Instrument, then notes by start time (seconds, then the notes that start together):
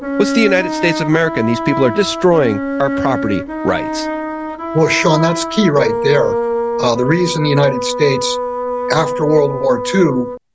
bassoon
0.00 C#4
0.58 D#4
1.11 E4
2.31 C#4
3.47 D#4
4.58 E4
5.75 A#3
6.93 B3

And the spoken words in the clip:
was the United States of America. And these people are destroying our property rights. Well, Sean, that's key right there. Uh, the reason the United States after World War II